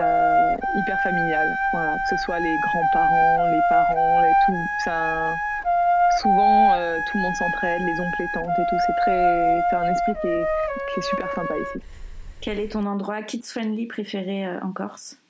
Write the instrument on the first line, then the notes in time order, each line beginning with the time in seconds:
flute
0.00 F5
0.60 G5
2.26 G#5
2.82 G5
3.37 F5
3.94 G5
4.50 G#5
5.64 F5
6.22 G5
6.76 G#5
8.46 F5
10.14 D#5
10.67 C#5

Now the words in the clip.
hyper familial. Voilà, que ce soit les grands-parents, les parents, les, tout, ça. Souvent, tout le monde s'entraide, les oncles, les tantes et tout. C'est très, c'est un esprit qui est, qui est super sympa ici. Quel est ton endroit kids friendly préféré en Corse?